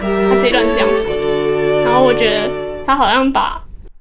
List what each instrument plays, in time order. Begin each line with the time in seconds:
0.00 cello G3, viola G4, violin A#4 E5
0.50 cello A3, viola E4, violin A4 C#5
0.78 viola G4
1.05 cello D3, viola F#4, violin D5